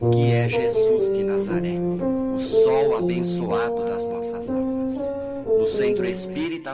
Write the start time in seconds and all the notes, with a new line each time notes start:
0.00 A#2
0.52 A#3
0.73 A3
0.97 G3
1.49 F3
1.99 C4
2.51 A3
2.98 F3
3.48 A#3
4.47 C4
4.96 C#4
5.45 A3
5.72 G#3
5.95 F#3